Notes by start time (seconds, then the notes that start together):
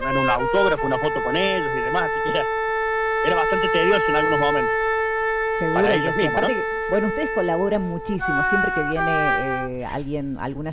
0.00 C5
0.38 A#4
0.76 A4
8.19 F#4
8.95 G4